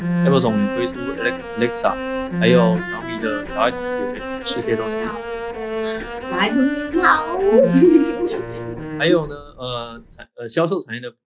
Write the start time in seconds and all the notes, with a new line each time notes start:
0.00 F3
0.47 C4
0.94 C#4
1.17 C4
1.40 A#3
1.87 C4
2.30 F3
2.78 F4
3.01 E4
3.21 D4
3.48 C4
3.68 B3
4.18 C4
4.41 A#3
4.63 A3
5.09 A#3
5.54 A3
6.02 A#3
6.21 C4
6.46 D4
6.94 C4
7.15 A#3
7.42 A3
7.63 F3
7.85 A#3
8.36 A#2
8.77 D#3